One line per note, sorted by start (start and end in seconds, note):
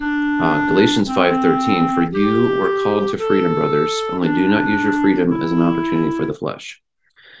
0.00 1.03 D4
1.05 2.11 C4
2.11 3.16 G4
3.17 4.21 A4
4.21 5.26 D4
5.27 6.32 E4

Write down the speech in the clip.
Uh, Galatians 5:13 For you were called to freedom, brothers, only do not use your freedom as an opportunity for the flesh.